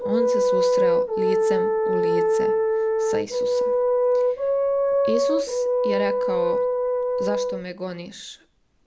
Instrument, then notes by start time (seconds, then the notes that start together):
horn
0.00 B4
1.08 A4
3.30 B4
4.36 C#5
5.47 B4